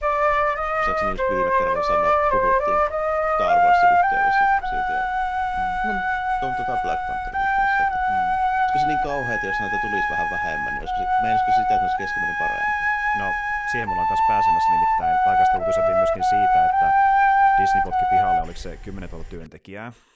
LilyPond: \new Staff \with { instrumentName = "flute" } { \time 4/4 \tempo 4 = 104 d''4 dis''4 c''4 d''4 | c''8 d''8 dis''4 f''4 g''4 | fis''1~ | fis''8. g''4 fis''2 gis''16~ |
gis''2~ gis''8. fis''4~ fis''16~ | fis''8. gis''2.~ gis''16 | a''2 fis''4 e''4 | fis''4 g''2 fis''4 | }